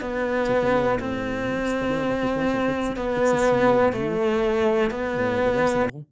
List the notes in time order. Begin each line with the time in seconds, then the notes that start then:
0.00 B3
0.99 C4
2.96 B3
3.93 A3
4.90 B3